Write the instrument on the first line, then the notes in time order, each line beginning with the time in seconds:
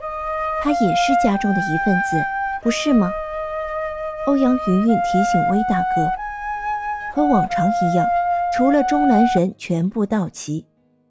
flute
0.00 D#5
0.66 F5
1.32 G5
2.62 D#5
4.87 F5
5.51 F#5
6.16 G#5
7.14 F#5
7.48 F5
8.76 F#5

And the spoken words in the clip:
：“他也是家中的一份子，不是吗？”欧阳云云提醒威大哥：“和往常一样，除了中兰人全部到齐。”